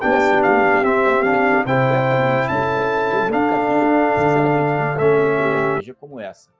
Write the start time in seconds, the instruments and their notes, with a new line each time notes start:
0.00 tuba B3, trombone D4, horn G4, trumpet G5
0.42 trumpet F5
0.82 tuba C4, trombone C4, trumpet E5
1.22 trombone D4, trumpet F5
1.65 tuba C3, trombone E4, horn C5, trumpet G5
2.47 tuba C#4, horn A4, trumpet A5
3.30 trombone D4, tuba D4, trumpet F5
4.16 tuba D3
4.98 tuba A3, trombone C#4, trumpet E5
5.40 horn G4